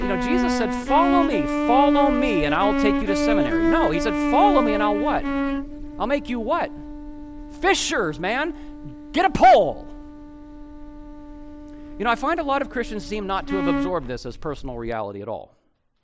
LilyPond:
\new Staff \with { instrumentName = "viola" } { \time 4/4 \tempo 4 = 138 b2 cis'4 d'4~ | d'2 cis'4 d'4 | e'4 d'2. | cis'4 d'2.~ |
d'1~ | d'1~ | d'1~ | d'2. cis'4 | }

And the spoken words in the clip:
You know, Jesus said, Follow me, follow me, and I'll take you to seminary. No, he said, Follow me, and I'll what? I'll make you what? Fishers, man. Get a pole. You know, I find a lot of Christians seem not to have absorbed this as personal reality at all.